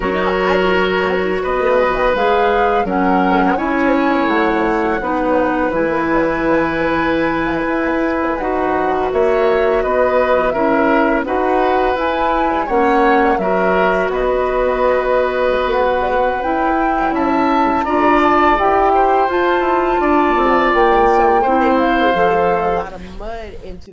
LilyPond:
<<
  \new Staff \with { instrumentName = "flute" } { \time 4/4 \tempo 4 = 84 cis''2 dis''4 f''4 | fis''4 gis''4 fis''2 | gis''2.~ gis''8. fis''16~ | fis''8. e''4 dis''4 e''4 fis''16~ |
fis''8. gis''4 fis''4 e''4 dis''16~ | dis''2 fis''4 g''4 | a''4 ais''8 a''8 g''4 a''4~ | a''4 g''4. f''4. | }
  \new Staff \with { instrumentName = "oboe" } { \time 4/4 ais'2 b'2 | ais'4 cis''2 b'4~ | b'1~ | b'8. cis''4 b'4 ais'4 b'16~ |
b'4.~ b'16 cis''4 ais'4 b'16~ | b'1 | e''4 d''4. c''4. | d''2 c''2 | }
  \new Staff \with { instrumentName = "clarinet" } { \time 4/4 fis'2. gis'4 | cis'4 e'2 dis'4 | e'2.~ e'8. fis'16~ | fis'2~ fis'8. e'4 fis'16~ |
fis'8. e'4 cis'4 fis'4~ fis'16~ | fis'2. e'4~ | e'4 f'4 g'4 f'4~ | f'2 e'4 a'4 | }
  \new Staff \with { instrumentName = "bassoon" } { \time 4/4 fis2 b4 gis4 | fis4 cis'4 a4 b4 | e2~ e8. e'4 dis'16~ | dis'8. ais4 b4 cis'4 dis'16~ |
dis'8. e'4 ais4 fis4 b16~ | b2. e'4 | cis'4 d'4 e'4 f'8 e'8 | d'8 c'8 ais4 c'4 f4 | }
>>